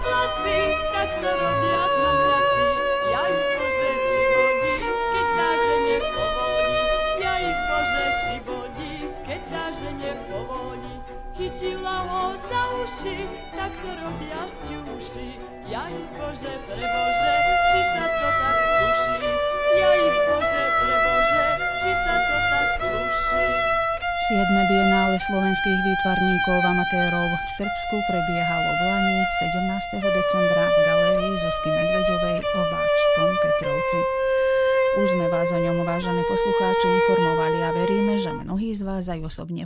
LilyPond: \new Staff \with { instrumentName = "violin" } { \time 4/4 \tempo 4 = 50 dis''4 cis''2 c''4 | ais'4 dis''4 f''4 g''4~ | g''1~ | g''2 f''4 e''4 |
d''4 e''4 f''4 e''4 | f''4 g''2 f''4~ | f''4 d''4 dis''4 d''4 | c''2 ais'2 | }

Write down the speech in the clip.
vlasy, tak to robia z mamľasy. Jaj Bože, či boli, keď dá, že nepovolí. Jaj Bože, či boli, keď dá, že nepovolí. Chytila ho za uši, tak to robia stiuši. Jaj Bože, prebože, či sa to tak sluší. Jaj Bože, prebože, či sa to tak sluší. 7. bienále slovenských výtvarníkov amatérov v Srbsku prebiehalo v Lani 17. decembra v galérii Zuzky Medveďovej o Báčskom Petrovci. Už sme vás o ňom, vážení poslucháči, informovali a veríme, že mnohí z vás aj osobne